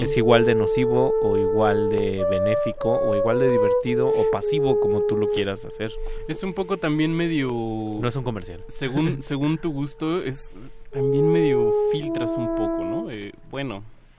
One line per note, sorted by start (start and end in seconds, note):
0.00 2.17 A4
2.17 2.72 D5
2.77 3.29 C#5
3.29 3.83 B4
3.84 4.38 A4
4.38 5.47 G#4
5.47 10.92 A4
10.92 12.00 G#4
12.00 13.09 E4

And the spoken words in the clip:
Es igual de nocivo o igual de benéfico o igual de divertido o pasivo como tú lo quieras hacer. Es un poco también medio... No es un comercial. Según, según tu gusto, es también medio filtras un poco, ¿no? Eh, bueno,